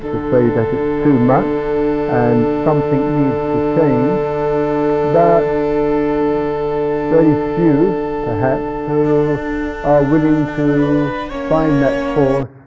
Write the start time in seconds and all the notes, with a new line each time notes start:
0.00 D3 D4 A4 F#5
9.04 D4
10.76 B4
11.29 A#3 C#4 C#5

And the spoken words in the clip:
to say that it's too much and something needs to change, but very few, perhaps, who are willing to find that force